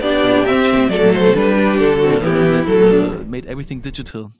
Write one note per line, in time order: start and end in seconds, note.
0.00 0.44 B3
0.00 0.46 D4
0.00 0.91 G4
0.00 0.45 D5
0.45 0.88 C4
0.45 0.90 C4
0.45 0.89 E5
0.88 1.32 F#3
0.88 1.34 A3
0.88 1.55 A4
0.88 1.11 D5
1.14 1.35 C5
1.34 1.80 G3
1.34 2.00 D4
1.34 1.78 B4
1.55 1.98 G4
1.78 2.20 D3
1.78 2.22 A4
1.98 2.20 C4
1.98 2.20 F#4
2.20 2.65 E3
2.20 2.65 B3
2.20 2.89 E4
2.20 2.66 G4
2.66 3.10 F#3
2.66 3.11 A3
2.66 3.10 A4
2.89 3.11 D4